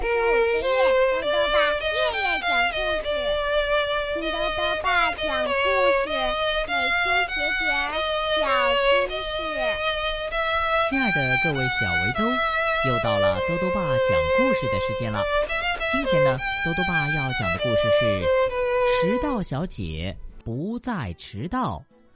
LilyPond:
\new Staff \with { instrumentName = "violin" } { \time 4/4 \tempo 4 = 99 ais'4 c''4 d''4 dis''8 g''8 | f''8 dis''8 d''2 dis''4 | f''8 dis''8 cis''4 dis''4 f''4 | fis''4 dis''4 cis''4 dis''4~ |
dis''4 e''4 g''4 fis''4 | e''4. d''8 c''2~ | c''4 d''8 e''16 f''16 e''8 c''8 g''4~ | g''8 fis''16 e''16 d''4 c''8 b'4. | }